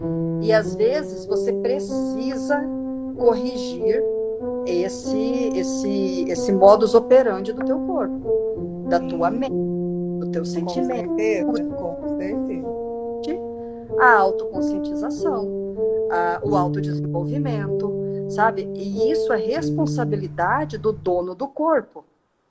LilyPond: \new Staff \with { instrumentName = "tuba" } { \time 4/4 \tempo 4 = 95 e4 fis4 g4 c'4~ | c'4 b4 a4 b4 | c'2 b2 | c'4 a8 f8 c'4 f4~ |
f4 f'8 e'8 d'8 cis'8 d'8 c'8 | ais2 a4 d'4 | g4 a4 d2 | g2 a4 d4 | }